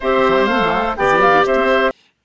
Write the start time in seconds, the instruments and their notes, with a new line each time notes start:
0.00 bassoon C4, clarinet G4, oboe C5, flute E5
0.45 bassoon A3, flute F5
0.51 clarinet A4
0.96 bassoon B3, clarinet G4, oboe D5, flute G5
1.21 flute F5
1.46 bassoon C4, oboe C5, flute E5